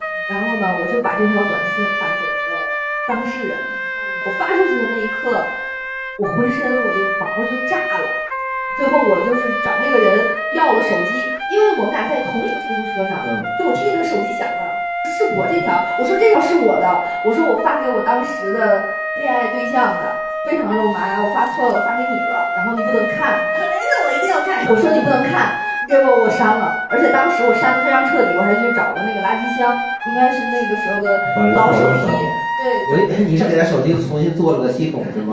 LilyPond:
\new Staff \with { instrumentName = "trumpet" } { \time 4/4 \tempo 4 = 58 dis''4 d''2 c''4~ | c''2 d''4 dis''4 | c''4 d''4 dis''4 g''4~ | g''4 f''2.~ |
f''4 dis''2. | ais''4 f''4 dis''4 f''8 fis''8 | gis''4 fis''4 f''2 | g''4 gis''4 f''4 ais''4 | }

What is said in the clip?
然后呢，我就把这条短信发给了当事人。我发出去的那一刻，我浑身我就毛就炸了。最后我就是找那个人要了手机，因为我们俩在同一个出租车上，嗯，就我听见他手机响了，是我这条，我说这条是我的，我说我发给我当时的恋爱对象的，非常肉麻，我发错了，我发给你了，然后你不能看，没事，我一定要看。我说你不能看，结果我删了，而且当时我删的非常彻底，我还去找了那个垃圾箱，应该是那个时候的老手机，对，我以为你是给他手机重新做了个系统是吗？